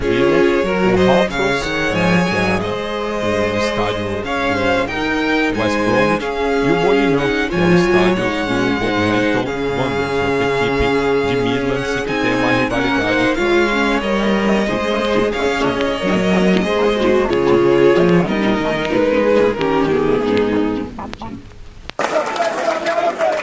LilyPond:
<<
  \new Staff \with { instrumentName = "violin" } { \time 4/4 \tempo 4 = 92 cis''4. dis''8 f''8 fis''8 gis''4 | dis''2~ dis''8 f''4 g''8~ | g''8 gis''4 f''4. fis''8 gis''8~ | gis''8 fis''2 f''4.~ |
f''2 fis''8 gis''4 fis''8~ | fis''8 f''4 dis''2 f''8 | dis''2~ dis''8 cis''4. | dis''4 b'4 ais'8 gis'4. | }
  \new Staff \with { instrumentName = "violin" } { \time 4/4 gis'4 ais'8 c''8 cis''2 | c''2~ c''8 cis''8 c''8 ais'8~ | ais'8 c''4 gis'2 cis''8~ | cis''4. c''4 gis'4.~ |
gis'2.~ gis'8 ais'8 | c''8 cis''2 c''4 cis''8~ | cis''4. c''4 gis'4. | ais'4. gis'8 g'4 dis'4 | }
  \new Staff \with { instrumentName = "viola" } { \time 4/4 f'4 fis'4 gis'2~ | gis'2.~ gis'8 dis'8~ | dis'4. cis'4. dis'8 f'8~ | f'8 dis'8 cis'8 dis'4 cis'4.~ |
cis'2~ cis'8 dis'4 cis'8 | dis'8 f'8 cis'8 ais'4 gis'4.~ | gis'8 ais'4 gis'8 fis'8 f'4. | dis'2 cis'8 b4. | }
  \new Staff \with { instrumentName = "cello" } { \time 4/4 cis'4 fis4 cis8 dis8 f8 fis8 | gis2~ gis8 cis'4 dis'8~ | dis'8 gis4 cis'2 f8 | fis8 gis2 cis4.~ |
cis4. cis'4 c'4 ais8~ | ais8 gis4 g4 gis4 cis'8~ | cis'8 fis4 gis4 cis4 f8 | g8 dis8 gis4 dis4 gis,4 | }
>>